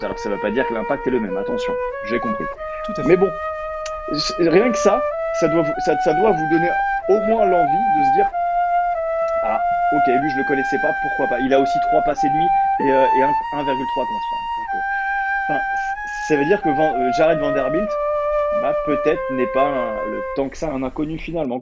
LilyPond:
\new Staff \with { instrumentName = "flute" } { \time 4/4 \tempo 4 = 94 ais'2 b'4 cis''4 | dis''2. d''4 | e''4 fis''4 g''4 e''8 f''8 | g''4 f''4 e''4 f''4 |
g''2 f''4 g''4 | a''4 ais''2 g''4~ | g''4 gis''4 g''8 f''8 dis''4 | d''2 c''2 | }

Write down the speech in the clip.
Alors ça ne veut pas dire que l'impact est le même, attention, j'ai compris. Mais bon, rien que ça, ça doit, vous, ça, doit vous donner au moins l'envie de se dire ah, ok, lui je le connaissais pas, pourquoi pas. Il a aussi 3 passes et demi et, euh, et 1,3 contre 1. Donc, euh, Enfin, ça veut dire que euh, Jared Vanderbilt, bah, peut-être n'est pas le tant que ça un inconnu finalement.